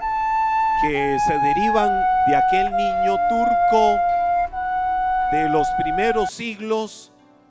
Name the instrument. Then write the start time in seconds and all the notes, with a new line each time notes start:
flute
0.00 A5
0.94 G#5
1.79 F#5
2.69 F5
4.49 F#5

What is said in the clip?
que se derivan de aquel niño turco de los primeros siglos